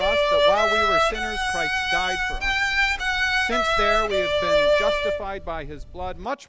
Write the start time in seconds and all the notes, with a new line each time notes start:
0.00 D5
0.56 E5
1.14 F#5
2.40 G5
2.99 F#5
3.51 E5
4.10 D5